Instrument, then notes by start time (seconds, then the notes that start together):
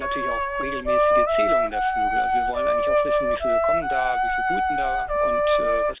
flute
0.00 C#5
0.84 D5
1.26 E5
1.70 F#5
2.53 D5
3.39 E5
3.81 F#5
5.08 D5